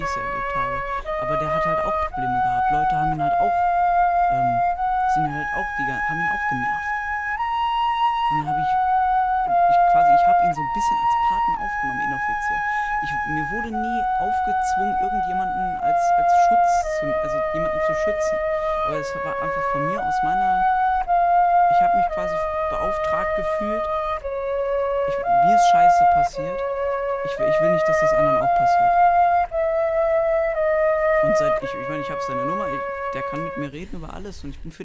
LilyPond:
\new Staff \with { instrumentName = "flute" } { \time 4/4 \tempo 4 = 57 cis''4 dis''4 fis''4 f''4~ | f''8 fis''8 gis''2 ais''4 | fis''4 f''4 ais''4 gis''4~ | gis''4 fis''2 f''4 |
dis''2 cis''4 fis''4 | f''4 dis''2 cis''4 | f''4 cis''4 dis''4 f''4 | e''4 dis''4 cis''2 | }